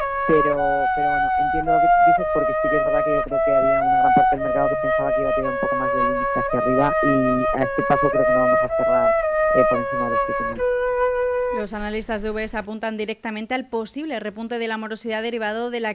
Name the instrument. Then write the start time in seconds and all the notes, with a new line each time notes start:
flute
0.00 C#5
0.56 F#5
1.65 F5
2.17 D#5
3.30 E5
3.81 F#5
4.36 D#5
5.43 C#5
6.48 D#5
7.59 C#5
8.12 D#5
8.69 E5
9.22 D#5
9.73 C#5
10.57 B4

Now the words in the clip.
pero pero bueno, entiendo lo que dices porque sí que es verdad que yo creo que había una gran parte del mercado que pensaba que iba a tirar un poco más del índice hacia arriba y a este paso creo que no vamos a cerrar eh, por encima de los 7.000. Los analistas de UBS apuntan directamente al posible repunte de la morosidad derivado de la